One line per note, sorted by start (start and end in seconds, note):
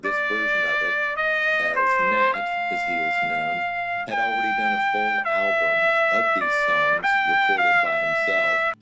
0.03 1.16 D5
1.16 1.74 D#5
1.75 2.33 C5
2.33 4.08 F5
4.10 5.24 G5
5.24 6.40 E5
6.40 6.98 D5
7.02 7.57 G5
7.57 7.85 F5
7.85 8.72 E5